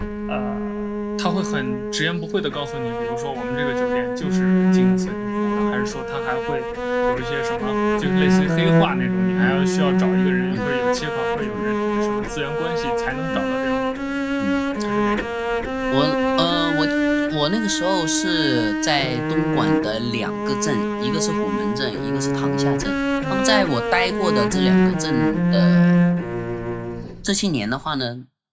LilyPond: \new Staff \with { instrumentName = "cello" } { \time 4/4 \tempo 4 = 71 gis2. ais4 | b4 fis4 gis4 ais4 | b8 ais8 gis8 fis8 e8 fis4.~ | fis8 b8 ais8 gis4 ais4 c'8~ |
c'8 cis'4 gis8 ais8 c'4 d'8~ | d'8 dis'2 dis4 gis8~ | gis2 cis4 cis'8 c'8 | ais8 gis8 fis8 dis8 f4 ais,4 | }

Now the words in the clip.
呃，他会很直言不讳的告诉你，比如说我们这个酒店就是经营色情服务的，还是说他还会有一些什么，就是类似于黑化那种，嗯、你还要需要找一个人、嗯、或者有切口或者有人、嗯、什么资源关系才能找到这样服务？嗯，他是哪一种？我呃，我我那个时候是在东莞的两个镇，一个是虎门镇，一个是塘厦镇。嗯、那么在我待过的这两个镇的这些年的话呢，